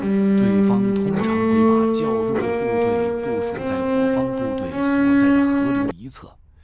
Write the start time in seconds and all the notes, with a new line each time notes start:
0.00 G3
1.19 A3
2.41 A#3
3.57 C4
4.71 C#4